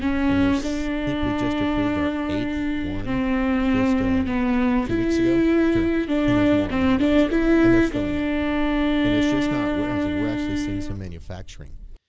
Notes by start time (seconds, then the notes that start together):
0.00 C#4
0.62 D4
3.04 C4
4.26 B3
4.89 E4
6.07 D4
6.70 C4
6.99 D4
7.30 E4
7.92 D4